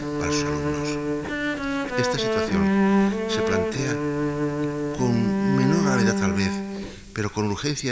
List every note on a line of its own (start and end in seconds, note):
0.00 1.24 D3
1.28 1.57 D4
1.57 1.88 C#4
1.88 2.16 B3
2.16 2.47 A3
2.50 3.11 G3
3.11 3.73 A3
3.76 4.97 D3
4.97 6.82 G3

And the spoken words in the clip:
para sus alumnos. Esta situación se plantea con menor gravedad tal vez, pero con urgencia